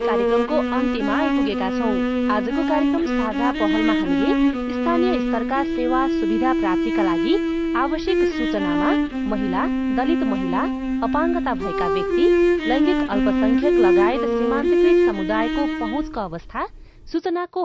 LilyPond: \new Staff \with { instrumentName = "viola" } { \time 4/4 \tempo 4 = 119 ais4 b4 cis'4 b4~ | b4 cis'4 b8 cis'8 dis'4 | cis'4 b2 e'4~ | e'1 |
f'8 dis'8 d'4 c'2~ | c'2. g'4 | f'4 dis'8 d'8 c'4 f'4 | ais4 f'4 dis'2 | }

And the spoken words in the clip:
कार्यक्रमको अन्त्यमा आइपुगेका छौं। आजको कार्यक्रम साझा पहलमा हामीले स्थानीय स्तरका सेवा सुविधा प्राप्तिका लागि आवश्यक सूचनामा महिला दलित महिला अपाङ्गता भएका व्यक्ति लैंगिक अल्पसंख्यक लगायत सीमान्तकृत समुदायको पहुँचको अवस्था सूचनाको